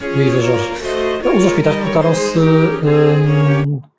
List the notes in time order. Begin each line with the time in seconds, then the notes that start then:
0.00 C#4 F4 G#4 C#5
0.40 A#3 A#4
0.79 A3 F#4 C5 D#5
1.21 A#3 F4 A#4 C#5
1.40 G#3
1.60 G3 D#4 D#5
1.83 C#5
1.99 G#3 G#4 C5
2.41 D#4 G4 A#4
2.65 C#4
2.83 C4 G#4
3.24 A#3 C#4 C#5
3.46 G4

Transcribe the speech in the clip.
Viva Jorge! Os hospitais portaram-se hum,